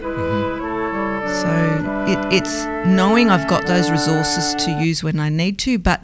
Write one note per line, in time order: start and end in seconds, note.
0.00 0.60 G#3
0.00 1.21 E4
0.00 0.61 B4
0.00 0.58 B4
0.58 0.90 A3
0.58 1.82 A4
0.58 1.19 C#5
0.91 1.22 G3
1.19 1.83 F#3
1.19 3.02 D4
1.19 1.80 D5
1.82 2.43 G3
1.82 2.39 B4
1.82 3.63 E5
2.39 3.61 A3
2.39 4.82 A4
3.04 3.63 C#4
3.61 4.82 D3
3.61 4.84 D4
3.61 4.84 F#5